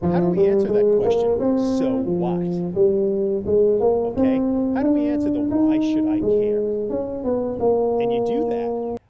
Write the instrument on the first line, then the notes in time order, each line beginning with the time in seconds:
tuba
0.02 F3
0.35 G3
0.67 G#3
1.04 A#3
1.39 C4
2.05 F3
2.75 G3
3.45 G#3
3.80 A#3
4.15 C4
4.81 D4
5.50 D#4
6.21 G#3
6.89 C#4
7.24 B3
7.59 A#3